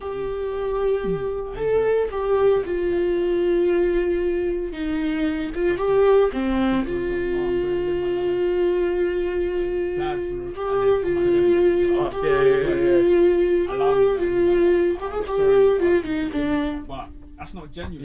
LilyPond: \new Staff \with { instrumentName = "viola" } { \time 4/4 \tempo 4 = 114 g'2. a'4 | g'4 f'2.~ | f'4 dis'4. f'8 g'4 | c'4 f'2.~ |
f'1 | g'4 f'2 g'4 | f'2 g'4 f'4~ | f'8 g'16 gis'16 g'4 f'8 dis'8 d'4 | }